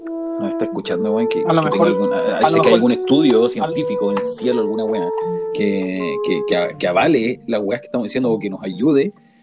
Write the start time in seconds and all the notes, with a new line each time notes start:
0.00 E4
0.83 A4
1.59 B4
2.39 G4
2.76 F#4
3.57 B4
4.37 A4
5.95 G#4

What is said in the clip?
nos está escuchando, weón, que, A lo que mejor- alguna, a lo que hay algún estudio científico en cielo, alguna weá, que, que, que, que avale las weas que estamos diciendo o que nos ayude,